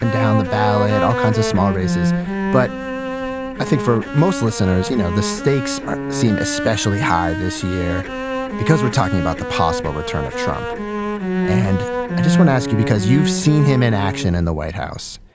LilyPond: \new Staff \with { instrumentName = "cello" } { \time 4/4 \tempo 4 = 134 c'4 b4 c'8 b8 a8 g8 | f4 g4 c'2 | gis4 cis'4 ais4 gis4 | cis'4 cis4 d'4 dis'4~ |
dis'4 cis'4 c'4 gis4 | cis'4 b4 ais4 b8 ais8 | gis4 fis4 b4 f4 | cis4 fis4 gis4 cis4 | }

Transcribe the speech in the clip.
and down the ballot, all kinds of small races. But I think for most listeners, you know, the stakes are, seem especially high this year because we're talking about the possible return of Trump. And I just want to ask you because you've seen him in action in the White House